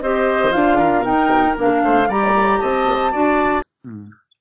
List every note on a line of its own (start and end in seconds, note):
0.00 0.53 C4
0.00 0.53 G4
0.00 0.78 C5
0.00 0.52 D#5
0.52 1.04 D4
0.52 1.05 F4
0.52 1.03 F5
0.78 1.81 A#4
1.04 1.56 D#4
1.04 1.56 G5
1.56 1.83 A#3
1.56 2.08 D4
1.56 2.10 F5
1.83 2.08 A3
1.83 2.08 C5
2.08 2.60 G3
2.08 3.12 G4
2.08 2.60 D5
2.08 2.61 A#5
2.60 3.14 C4
2.60 3.12 D#5
2.60 3.62 A5
3.12 3.62 D4
3.12 3.62 F#4
3.12 3.62 D5